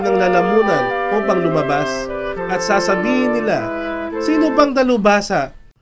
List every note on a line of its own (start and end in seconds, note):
0.00 0.62 A#3
0.00 0.31 A#4
0.00 1.48 D5
0.00 0.58 F5
0.31 0.60 G#4
0.60 1.20 B3
0.60 2.65 G4
0.60 0.89 G5
0.90 1.17 F5
1.17 1.79 C4
1.17 2.04 E5
1.50 2.08 C5
1.79 2.34 C3
2.06 2.35 B4
2.06 2.36 D5
2.34 2.93 F3
2.34 3.51 A4
2.34 2.92 C5
2.65 3.51 F4
2.92 3.52 D3
2.92 3.50 D5
3.51 4.10 G#3
3.51 4.68 E4
3.51 4.10 B4
3.51 4.12 E5
4.10 4.68 A3
4.10 4.69 A4
4.10 4.71 C5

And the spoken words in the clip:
ng lalamunan upang lumabas at sasabihin nila, sino bang dalubasa